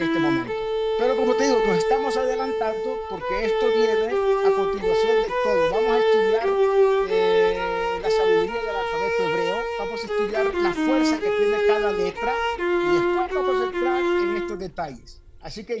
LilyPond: \new Staff \with { instrumentName = "violin" } { \time 4/4 \tempo 4 = 131 e'4 a'2.~ | a'2. b'8 a'8~ | a'4 g'4. a'4 b'8~ | b'8 a'4. g'4. a'8~ |
a'8 ais'4 a'4 ais'4.~ | ais'2 gis'8 g'8 f'8 dis'8~ | dis'8 gis'2 ais'4 f'8~ | f'4 fis'4 f'2 | }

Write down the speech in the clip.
este momento. Pero como te digo, nos estamos adelantando porque esto viene a continuación de todo. Vamos a estudiar la sabiduría del alfabeto hebreo, vamos a estudiar la fuerza que tiene cada letra y después vamos a entrar en estos detalles. Así que